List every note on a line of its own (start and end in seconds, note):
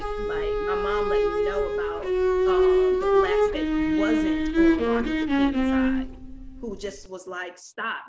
0.00 2.02 G#4
2.03 3.01 F#4
3.01 3.25 G4
3.25 3.50 G#4
3.54 4.54 D#4
4.54 4.79 E4
4.79 5.04 A#3
5.04 5.28 D#4
5.28 5.52 C#4
5.52 6.03 C4